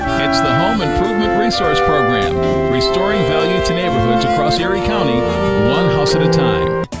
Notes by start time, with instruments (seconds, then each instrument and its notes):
0.00 double bass C#4, horn E4, oboe E5, flute G5
0.76 double bass D4, horn F4, oboe A4, flute F5
1.18 double bass C4
1.51 double bass B3, horn G4, oboe D5
2.29 double bass C4, oboe C5, flute E5
3.10 double bass A#3
3.81 double bass A3, horn F4, flute F5
4.60 double bass A#3, oboe A#4, flute D5
4.97 double bass A3
5.32 double bass G3, horn G4
5.69 double bass F3
6.10 double bass E3, flute C5